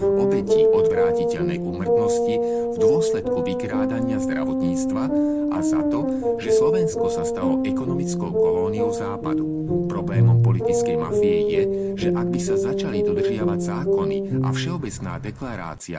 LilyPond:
\new Staff \with { instrumentName = "tuba" } { \time 4/4 \tempo 4 = 130 g4 a4 ais4 f4 | ais2 a4 b4 | c'2. d'4 | dis'8 d'8 c'8 ais8 a4 ais4 |
c'4 f4 a4 ais4 | dis4 f4 ais,4 ais4 | gis4 g4 f4 g4 | gis8 g8 f4 g4 c4 | }